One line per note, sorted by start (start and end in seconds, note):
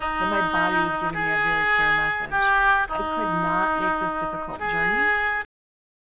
0.00 1.13 D#4
1.13 2.28 G#4
2.30 2.87 G4
2.88 4.59 D#4
4.59 5.44 G#4